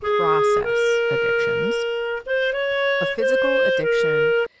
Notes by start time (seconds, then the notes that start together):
0.02 G#4
0.62 A#4
2.26 C5
2.53 C#5
3.19 C5
3.82 A#4